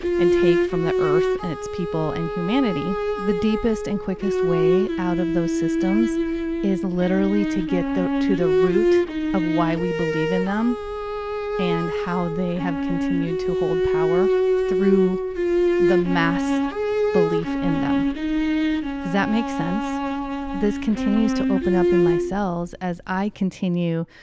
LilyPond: \new Staff \with { instrumentName = "viola" } { \time 4/4 \tempo 4 = 86 f'4 fis'4 gis'2~ | gis'2 fis'4 e'4~ | e'2 dis'4 cis'4 | fis'8 f'8 dis'4 ais'4 gis'4~ |
gis'2 cis'4 fis'4~ | fis'2 f'4 cis'4 | gis'4 cis'4 dis'4 cis'4~ | cis'2 c'4 f'4 | }